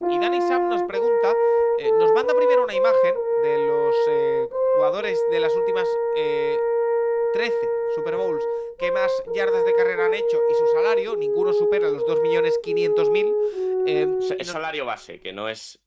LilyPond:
\new Staff \with { instrumentName = "horn" } { \time 4/4 \tempo 4 = 133 f'2 ais'2 | a'4 b'4 c''4 ais'4~ | ais'2 c''4 ais'4~ | ais'1~ |
ais'2.~ ais'8 c''8~ | c''8 ais'4. a'8 ais'4.~ | ais'8 gis'2 ais'4. | gis'2 fis'2 | }